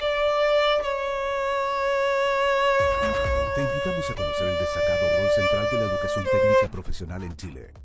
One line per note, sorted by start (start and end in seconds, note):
0.00 0.83 D5
0.83 4.16 C#5
4.16 6.24 D5
6.24 6.66 C5